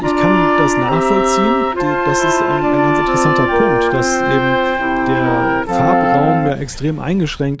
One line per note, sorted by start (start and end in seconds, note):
0.00 0.86 D4
0.00 0.87 F4
0.00 0.91 D5
0.00 1.75 A#5
0.86 1.73 C4
0.86 1.72 G4
0.92 1.75 E5
1.72 4.76 F4
1.72 2.17 F4
1.72 2.62 C5
1.72 3.47 A5
2.17 2.61 E4
2.61 3.05 D4
2.61 3.91 D5
3.05 3.48 C4
3.47 3.94 A#3
3.47 5.64 G5
3.91 4.78 C4
3.91 5.22 C5
4.78 5.65 C3
4.78 5.66 E4
5.24 5.66 A#4
5.66 6.54 F3
5.66 6.53 C4
5.66 6.53 A4
5.66 6.55 F5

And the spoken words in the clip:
ich kann das nachvollziehen. Das ist ein, ein ganz interessanter Punkt, dass eben der Farbraum ja extrem eingeschränkt